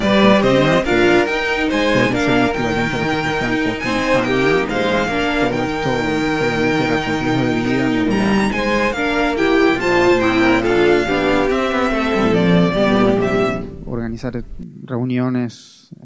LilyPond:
<<
  \new Staff \with { instrumentName = "violin" } { \time 4/4 \tempo 4 = 141 d''4 dis''4 f''4 g''4 | gis''4 f''4 g''2~ | g''4 gis''4 g''4 f''4~ | f''4 g''2.~ |
g''2. ais''4 | gis''4 f''4 g''4 a''4 | g''4 f''2 e''4~ | e''4 d''2 e''4 | }
  \new Staff \with { instrumentName = "violin" } { \time 4/4 b'4 c''4 ais'2 | c''4 ais'2.~ | ais'4 c''4 g'4 c''4 | ais'1~ |
ais'1 | c''4 ais'4 g'4 c''4~ | c''8 ais'8 a'4 g'2 | a'2 g'2 | }
  \new Staff \with { instrumentName = "viola" } { \time 4/4 g'2 f'4 dis'4~ | dis'4 d'4 dis'2~ | dis'1 | d'4 dis'2.~ |
dis'1~ | dis'4 d'4 e'4 f'4 | e'4 f'4 d'4 c'4~ | c'2 b4 g4 | }
  \new Staff \with { instrumentName = "cello" } { \time 4/4 g4 c'4 d'4 dis'4 | gis4 ais4 dis2 | dis'4 c'4 ais4 gis4 | ais4 dis2.~ |
dis2 dis'4 g4 | gis4 ais2 f'4 | c'4 d'4 b4 c'8 b8 | a8 g8 f4 g4 c4 | }
>>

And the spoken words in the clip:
Argentina, que podría ser un equivalente a lo que fue Franco aquí en España. Y bueno, todo esto obviamente era con riesgo de vida. Mi abuela and- andaba armada y, bueno, y organizar reuniones